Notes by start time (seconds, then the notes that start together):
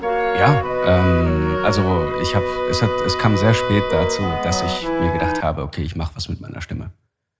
0.00 A#3 F#4 C#5 F5
0.60 B3 B4 D#5
1.23 F#3 A#4 C#5
1.86 B3 B4 D#5
3.87 A#3
4.19 G#3 B3
4.48 F#3
4.80 E3 E4 G#5
5.14 D#4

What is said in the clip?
Ja, ähm, also ich habe, es hat, es kam sehr spät dazu, dass ich mir gedacht habe, okay, ich mache was mit meiner Stimme.